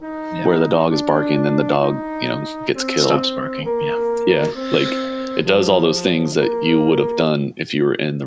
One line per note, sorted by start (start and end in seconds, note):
0.00 0.88 D#4
0.88 1.79 D4
1.81 2.71 D#4
2.74 3.64 C4
3.64 4.53 A#3
4.53 5.43 C4
5.43 6.34 F3
6.38 7.27 A#3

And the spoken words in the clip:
Yeah. where the dog is barking, then the dog, you know, gets killed. Stops barking. Yeah. Yeah, like it does all those things that you would have done if you were in the